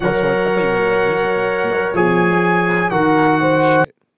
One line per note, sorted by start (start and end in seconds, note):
0.00 1.92 F#3
0.00 1.95 A#4
0.00 2.90 C#5
0.00 1.92 F#5
1.93 2.90 F3
1.93 2.91 G#4
1.93 2.90 G#5
2.90 3.84 D#3
2.90 3.84 F#4
2.90 3.39 A#4
2.90 3.84 F#5
3.41 3.84 C5